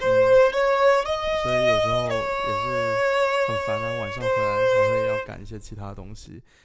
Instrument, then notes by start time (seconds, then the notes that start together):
violin
0.00 C5
0.52 C#5
1.05 D#5
2.10 C#5
4.21 C5